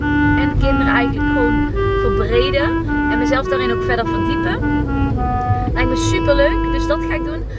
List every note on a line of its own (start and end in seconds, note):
0.00 0.55 D4
0.59 1.14 C#4
1.14 1.71 D4
1.72 2.28 G4
2.28 2.55 F#4
2.55 2.84 E4
2.84 3.41 D4
3.41 3.98 F#4
4.02 4.58 E4
4.58 4.83 D4
4.83 5.12 C#4
5.14 5.71 B3
5.71 7.42 E4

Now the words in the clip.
en kinderen eigenlijk gewoon verbreden. En mezelf daarin ook verder verdiepen. Lijkt me super leuk, dus dat ga ik doen.